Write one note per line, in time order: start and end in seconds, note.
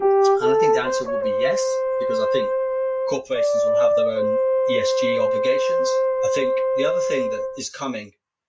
0.00 0.40 G4
0.40 0.81 A4
0.83 1.04 C5
1.05 1.21 C#5
1.21 3.28 C5
3.32 4.14 D5
4.14 7.66 C5